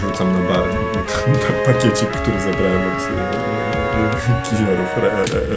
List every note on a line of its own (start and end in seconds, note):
0.00 1.05 A3
0.00 1.04 E4
0.00 1.05 C#5
0.00 1.06 C#5
1.04 2.10 G#3
1.04 4.20 G#4
1.04 2.11 C5
1.04 2.08 D#5
2.08 3.18 C#4
2.08 5.26 C#5
2.08 3.14 E5
3.16 4.20 B3
3.16 4.21 F5
4.20 5.25 A#3
4.20 4.73 C#4
4.20 5.26 F#5
4.75 5.26 D#4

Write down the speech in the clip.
rzucam na bar pakiecik, który zebrałem od y, y, kiziorów re, re,